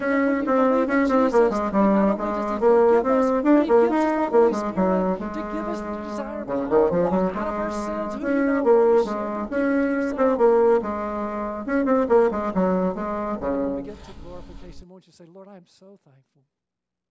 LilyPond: \new Staff \with { instrumentName = "bassoon" } { \time 4/4 \tempo 4 = 139 cis'4 c'4 cis'8 c'8 ais8 gis8 | g4 gis4 ais4 c'4 | d'8 ais8 dis'4 ais8 gis8 fis4 | gis2. cis8 dis8 |
f8 fis8 gis2 cis'4 | ais4 gis4 cis'4. c'8 | ais4 gis2 cis'8 c'8 | ais8 gis8 fis4 gis4 cis4 | }